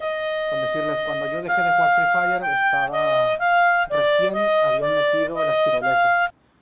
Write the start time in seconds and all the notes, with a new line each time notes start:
0.00 D#5
1.47 F5
2.41 G5
2.91 D#5
3.38 F5
3.89 D5
4.32 D#5
4.80 D5
5.34 D#5
5.81 F5